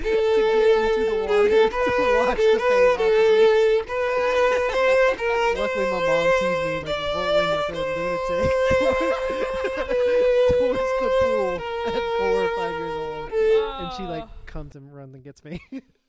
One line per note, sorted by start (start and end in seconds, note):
0.03 1.27 A4
1.27 1.48 G#4
1.48 1.70 A4
1.71 2.35 B4
2.36 2.58 A4
2.58 2.97 B4
2.97 3.83 A4
3.87 4.71 B4
4.71 5.14 C5
5.18 5.55 A#4
5.55 6.83 C5
6.86 7.72 D5
7.74 9.87 C5
9.87 10.72 B4
10.72 11.58 C5
11.58 13.29 A#4
13.29 13.71 A4